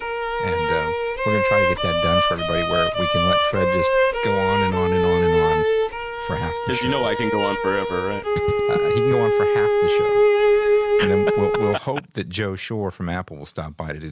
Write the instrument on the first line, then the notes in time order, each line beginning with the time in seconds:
violin
0.00 A#4
1.17 C5
1.76 D5
2.38 D#5
2.94 D5
3.54 C5
4.12 A#4
4.71 A4
5.91 A#4
8.23 G#4